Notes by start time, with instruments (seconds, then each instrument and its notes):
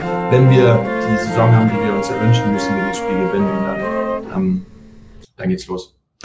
0.00 double bass F3, cello C4, saxophone A4, trumpet F5
0.43 double bass G3, saxophone A#4
0.83 double bass A3, cello F4, saxophone C5
1.26 double bass F3, cello D#4, saxophone A4
1.67 double bass A#3, cello C#4, saxophone A#4
2.09 double bass C4, cello D#4
2.51 double bass C#4, cello F4
2.94 double bass A#3, cello C#4
3.38 double bass G3, trumpet D#5
3.80 double bass A3, cello C4, saxophone C5